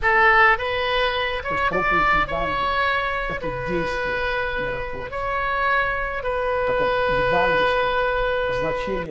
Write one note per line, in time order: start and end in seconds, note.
0.02 0.58 A4
0.58 1.43 B4
1.43 1.71 C#5
1.71 2.27 D5
2.27 3.40 C#5
3.41 5.10 B4
5.10 6.23 C#5
6.23 9.06 B4